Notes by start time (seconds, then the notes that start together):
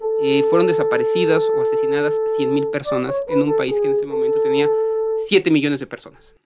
0.00 A4
2.84 D5
3.05 C#5
3.27 B4
3.47 A4
3.67 G#4
4.09 A4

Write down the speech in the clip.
fueron desaparecidas o asesinadas 100.000 personas en un país que en ese momento tenía 7 millones de personas.